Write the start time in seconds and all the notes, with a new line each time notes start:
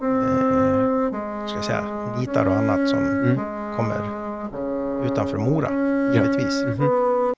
0.00 C4
1.11 G#3
2.24 C#4
3.35 G#3
4.52 C#3
5.62 C#4
6.78 B3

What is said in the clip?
eh, ska jag säga, nitar och annat som Mm. kommer utanför Mora, Ja. givetvis. Mhm.